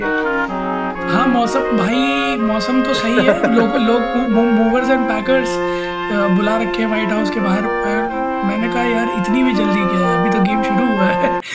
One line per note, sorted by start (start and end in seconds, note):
0.00 0.47 D#3
0.00 0.23 D#4
0.00 0.23 F#4
0.00 0.48 A#4
0.23 0.47 C#4
0.23 0.47 F4
0.47 0.95 F#3
0.47 0.95 C4
0.47 0.94 D#4
0.47 0.94 G#4
0.94 1.41 F3
0.94 1.40 C#4
0.94 1.41 G#4
0.94 1.40 C#5
1.40 1.89 D#3
1.40 1.88 F#4
1.40 1.64 A#4
1.40 1.87 D#5
1.64 1.87 C5
1.89 2.37 C#3
1.89 4.26 G#4
1.89 2.37 C#5
1.89 2.36 F5
2.37 3.33 G#3
2.37 3.32 C5
2.37 3.33 D#5
3.32 3.81 C#4
3.32 4.75 C#5
3.32 4.29 F5
3.82 4.29 C4
4.26 4.77 A#3
4.26 4.74 A#4
4.33 5.20 G5
4.75 5.23 C4
4.75 5.23 E4
4.75 7.14 C5
5.20 6.66 F3
5.20 8.08 F4
5.20 7.58 A5
6.66 6.90 F4
6.91 7.15 E4
7.14 7.37 D4
7.14 8.08 D5
7.37 7.60 C4
7.60 8.11 A#3
7.60 8.56 G5
8.08 8.58 C4
8.08 8.55 E4
8.08 9.51 C5
8.56 9.05 F3
8.56 10.48 F4
8.56 9.99 A5
9.05 9.27 F4
9.27 9.51 E4
9.53 9.77 D4
9.53 10.46 D5
9.78 10.01 C4
10.01 10.47 A#3
10.01 10.95 G5
10.46 10.94 C4
10.46 10.96 E4
10.46 11.40 C5
10.95 11.40 F3
10.95 11.40 F4
10.95 11.40 A5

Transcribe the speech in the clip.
है। हाँ मौसम भाई मौसम तो सही है। लोग लोग मूवर्स एंड पैकर्स बुला रखे हैं व्हाइट हाउस के बाहर। मैंने कहा यार इतनी भी जल्दी क्या है? अभी तो गेम शुरू हुआ है।